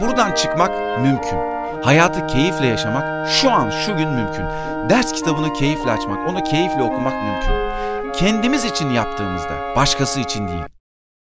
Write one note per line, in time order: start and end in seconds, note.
0.00 0.28 C4
0.00 1.12 D#4
0.00 0.57 G4
0.06 0.61 D#5
0.28 0.56 A#3
0.57 1.15 G#3
0.57 1.14 C5
0.57 1.73 F5
1.14 1.69 A#3
1.14 1.71 D4
1.14 6.89 A#4
1.69 4.63 D#3
1.69 5.21 D#4
1.69 5.21 G5
4.66 5.20 D#4
5.20 6.32 D4
5.20 5.63 F4
5.20 6.05 A#5
5.63 5.77 D#4
5.82 6.33 F4
6.08 6.34 G#5
6.33 7.45 D#4
6.33 6.88 D#4
6.33 6.90 G5
6.88 7.44 C4
6.88 8.01 C5
6.88 7.45 G#5
7.45 8.03 G#3
7.45 10.67 G#4
7.45 8.01 F#5
8.03 10.67 C#4
8.03 10.67 C#5
8.03 10.67 F5